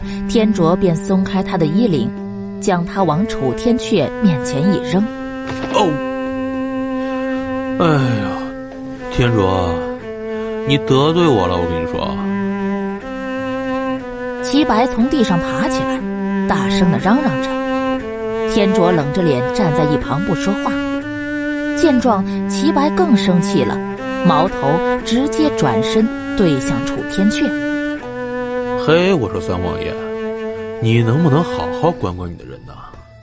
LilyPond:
\new Staff \with { instrumentName = "cello" } { \time 4/4 \tempo 4 = 60 g2. a4 | b4 c'2.~ | c'4 b4 a4 b4 | g4 c'4 b4 c'4 |
g4 c'4 a4 b4 | cis'4 d'4 g2 | c'8 b8 a4 cis'4 d'4 | b4 a2 b4 | }